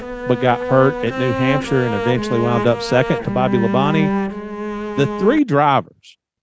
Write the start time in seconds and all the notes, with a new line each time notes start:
0.00 B3
1.10 C4
1.64 A#3
2.15 G#3
2.67 A#3
3.25 G3
4.30 G#3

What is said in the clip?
but got hurt at New Hampshire and eventually wound up second to Bobby Labonte. The three drivers